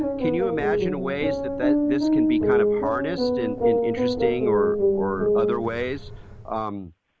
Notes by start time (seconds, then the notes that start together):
0.00 C#4
0.20 B3
0.39 A#3
0.60 G#3
0.79 F#3
1.21 C#4
1.60 D4
2.00 D#4
2.41 G#3
2.81 C#4
3.17 B3
3.60 A#3
3.97 B3
4.20 A#3
4.39 G#3
4.78 G3
5.19 G#3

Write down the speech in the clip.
can you imagine ways that, that this can be kind of harnessed in, in interesting or, or other ways um,